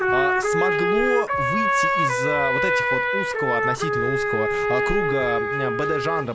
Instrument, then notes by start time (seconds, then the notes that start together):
trumpet
0.00 F#4
0.43 G#4
1.28 C#5
2.09 B4
3.34 A4
3.80 G#4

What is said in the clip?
э, смогло выйти из э, вот этих вот узкого, относительно узкого э, круга БД-жанра,